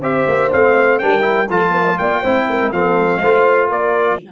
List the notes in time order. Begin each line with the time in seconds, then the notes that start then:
0.00 C4 G4 C5 E5
0.28 A#3
0.52 A3 C4 F5
0.98 G3 D4 A#4 G5
1.21 E4
1.49 F3 F4 A4 A5
1.72 A#4
1.98 A#3 D5 G5
2.20 C4 E4 C5
2.48 A#4
2.71 F3 C4 A4 F5
3.20 A3 F4 C5
3.67 A#3 A#4 D5